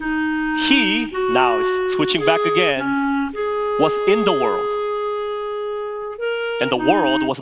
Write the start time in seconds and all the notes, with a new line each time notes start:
0.00 D#4
1.11 F#4
2.17 G#4
2.76 C#4
3.33 G#4
6.18 A#4
6.76 D#4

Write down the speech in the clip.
he, now is switching back again, was in the world. And the world was